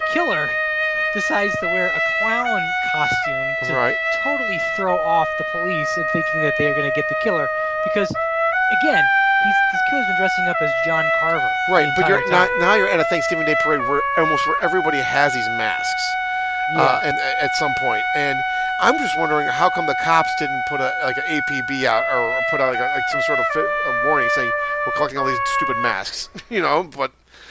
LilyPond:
\new Staff \with { instrumentName = "trumpet" } { \time 4/4 \tempo 4 = 74 dis''2 e''4 fis''4 | e''2 dis''2~ | dis''2 e''8 fis''8 g''4 | fis''4 e''4 fis''4 b'4 |
e''4 cis''4 fis''2~ | fis''1~ | fis''2. e''4 | fis''8 e''8 d''2 cis''4 | }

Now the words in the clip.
killer decides to wear a clown costume to Right. totally throw off the police and thinking that they are going to get the killer because, again, he's this killer's been dressing up as John Carver. Right, but you're now, now you're at a Thanksgiving Day parade where almost where everybody has these masks. Uh, and at some point, and I'm just wondering how come the cops didn't put a like an APB out or put out like, a, like some sort of fit, a warning saying we're collecting all these stupid masks, you know? But